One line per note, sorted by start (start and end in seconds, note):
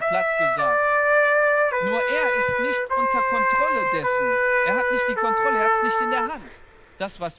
0.00 0.58 E5
0.58 1.72 D5
1.72 2.87 B4
2.90 4.02 C5
4.02 5.16 B4
5.16 6.31 A4